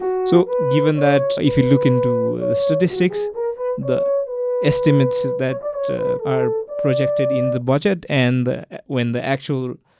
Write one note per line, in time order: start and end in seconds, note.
0.00 0.46 F#4
0.46 0.94 B4
0.94 1.42 C#5
1.44 2.38 B4
2.38 2.85 C#5
2.90 3.09 F#4
3.09 3.33 G#4
3.34 3.56 A#4
3.56 3.80 B4
3.82 4.26 C#5
4.26 5.45 B4
5.48 5.60 C#5
5.61 5.73 D5
5.73 5.97 C#5
5.97 6.19 B4
6.19 6.66 A4
6.68 7.61 D5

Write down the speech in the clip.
So, given that, if you look into the statistics, the estimates that uh, are projected in the budget and the, when the actual